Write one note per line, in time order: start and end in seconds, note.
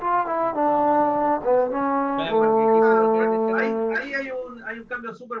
0.00 0.26 F4
0.26 0.54 E4
0.54 1.40 D4
1.43 1.70 B3
1.70 2.28 C#4
2.28 4.01 A3